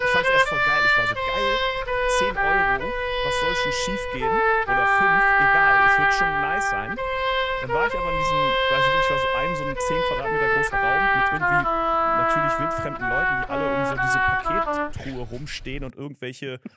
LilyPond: \new Staff \with { instrumentName = "oboe" } { \time 4/4 \tempo 4 = 129 b'8 c''8 d''4. c''4. | b'4 g'4 b'2~ | b'4 a'4 g'2~ | g'2. c''4~ |
c''8 ais'8 c''2.~ | c''4 b'4 a'4 g'4~ | g'8 f'8 e'2. | fis'4 cis'4 fis'4 e'8 d'8 | }